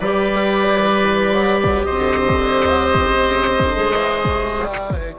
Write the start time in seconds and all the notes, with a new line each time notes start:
0.00 G3 G4 B4 D5
1.83 C5 D#5
1.89 C4
3.75 G#3 G#4